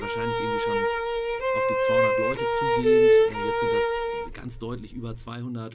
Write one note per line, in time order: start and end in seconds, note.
0.00 1.39 A#4
1.39 2.35 C5
2.36 2.83 A#4
2.83 3.30 A4
3.33 4.28 A#4